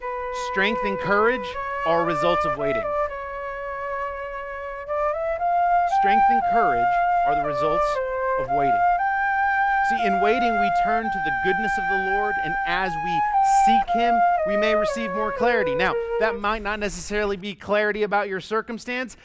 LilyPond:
\new Staff \with { instrumentName = "flute" } { \time 4/4 \tempo 4 = 117 b'2. cis''4 | d''4 e''8 d''8 cis''2~ | cis''4. d''8 e''8 f''4 g''8~ | g''8 f''2 d''4 c''8~ |
c''8 f''4 g''2 f''8~ | f''4. g''2~ g''8~ | g''4 gis''4 g''4 f''4 | dis''4 cis''4 b'4 ais'4 | }